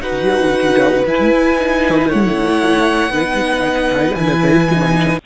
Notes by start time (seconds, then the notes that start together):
0.00 D#4 F#4 B4 F#5
1.06 E4 G#5
1.58 D#4
2.08 A3 E4 C#5 F#5
3.08 B3 D#4 B4
4.15 E3 E4 G#5
4.70 D#4